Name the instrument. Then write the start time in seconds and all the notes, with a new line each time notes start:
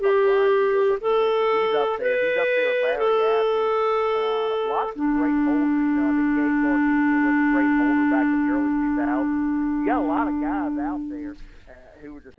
clarinet
0.00 G4
1.00 A4
2.00 B4
2.97 A4
4.95 D4